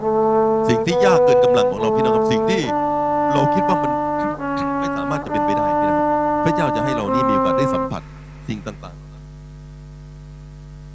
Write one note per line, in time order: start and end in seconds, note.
0.00 0.86 A3
0.86 1.74 B3
1.74 2.63 A3
2.64 4.38 D4
4.38 5.26 C#4
5.26 7.03 D4
7.03 7.92 C4